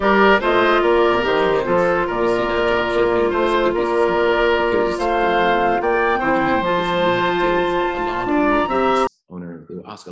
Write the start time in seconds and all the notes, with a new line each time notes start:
0.00 G3 G4 A#4 D5
0.40 A3 F4 C5 D#5
0.82 A#3 A#4 D5
1.21 D#3 G4 C5
1.64 F3 F4 A4
2.07 A#2 A#4 D5
2.93 A#3
3.29 A3 C5
3.73 A#3 A#4 D5
4.98 A3 C5 F5
5.80 A#3 D5 G5
6.18 C4 E4 C5
6.61 F3 F4 A5
7.87 F4
8.25 D4 D5
8.49 A#5
8.67 C4 G4 E5